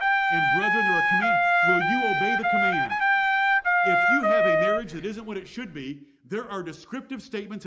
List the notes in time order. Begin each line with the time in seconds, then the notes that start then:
0.00 G5
0.60 G#5
1.21 F5
1.80 G5
2.42 F5
2.72 G5
2.89 G#5
3.00 G5
3.64 F5
4.22 D#5